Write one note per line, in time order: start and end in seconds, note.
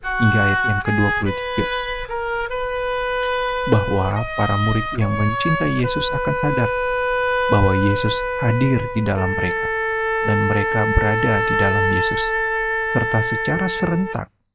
0.03 0.84 F#4
0.84 1.24 G#4
1.24 2.08 B4
2.08 2.49 A#4
2.49 4.14 B4
4.14 4.98 D#5
5.00 5.83 C#5
5.83 9.16 B4
9.16 14.16 A4